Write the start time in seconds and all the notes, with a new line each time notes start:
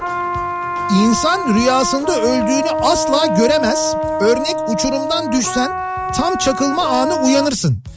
0.00 F4
2.01 D#4
5.44 F#4
6.82 D#4